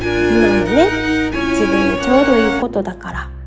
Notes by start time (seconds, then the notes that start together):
0.00 D4 F4 A#4 G#5
0.64 D#4 F#5
1.31 C#4 E4 C#5 G#5
1.97 A#3 C#4 F#5